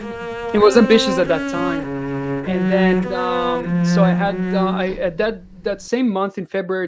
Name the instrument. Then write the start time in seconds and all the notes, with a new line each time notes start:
cello
0.00 A#3
0.63 C4
1.25 C#4
1.83 C#3
2.46 F#3
3.03 B3
3.64 F3
4.28 F#3